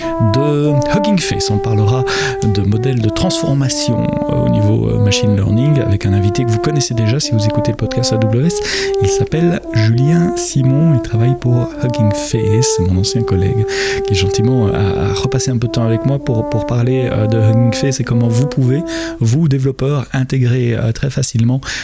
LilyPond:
\new Staff \with { instrumentName = "horn" } { \time 4/4 \tempo 4 = 100 e'4 d'4 g'2~ | g'8 fis'8 e'4 d'2 | b4 e'4 f'4. e'8 | d'4 c'4 gis'8 g'4 f'8 |
e'8 f'4 e'4 f'8 e'8 d'8~ | d'8 a'4 g'2~ g'8~ | g'2 e'4 d'4 | c'2 b4 e'4 | }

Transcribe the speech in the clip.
de Hugging Face. On parlera de modèles de transformation euh, au niveau euh, machine learning avec un invité que vous connaissez déjà si vous écoutez le podcast AWS. Il s'appelle Julien Simon. Il travaille pour Hugging Face. Mon ancien collègue qui gentiment a, repassé un peu de temps avec moi pour, pour parler euh, de Hugging Face et comment vous pouvez, vous développeurs, intégrer très facilement